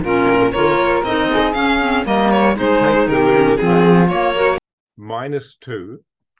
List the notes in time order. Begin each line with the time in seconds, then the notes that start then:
0.00 A#2 C#4 F4 A#4
0.51 A#3 F4 A#4 C#5
1.03 C4 D#4 D#5
1.29 G#4
1.53 C#4 F5
1.79 C4
2.04 G3 A#3 A#4 D#5
2.31 C#5
2.54 G#3 D#4 G#4 C5
3.06 D#3 G4 A#4
3.31 C#4
3.56 F3 C4 F4 G#4
4.08 A#3 C#5
4.34 F#4 A#4